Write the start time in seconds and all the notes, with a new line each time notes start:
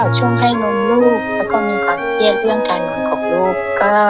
0.00 A#2 C#4 F4 A#4
0.49 A#3 F4 A#4 C#5
0.96 C4 D#4 D#5
1.25 G#4
1.45 C#4 F5
1.97 A#3 A#4 G5
2.44 B3 D#4 B4 G#5
2.71 C#5
2.94 C4 D#5
3.21 G#4
3.43 C#4 C#5 E5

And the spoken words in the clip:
ช่วงให้นมลูก แล้วก็มีความเครียดเรื่องการนอนของลูก ก็